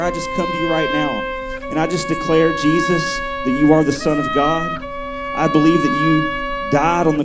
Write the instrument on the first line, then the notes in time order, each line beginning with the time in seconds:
oboe
0.00 C5
1.60 C#5
3.99 D#5
4.80 C#5